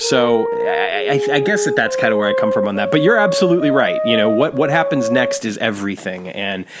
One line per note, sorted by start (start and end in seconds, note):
0.00 0.90 A#4
0.92 1.81 G#4
1.82 2.72 C5
2.72 3.58 C#5
3.58 4.47 D#5
4.50 5.40 C#5